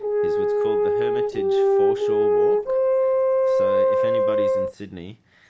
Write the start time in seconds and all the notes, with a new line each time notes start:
0.00 G#4
1.33 G4
1.96 G#4
2.65 C5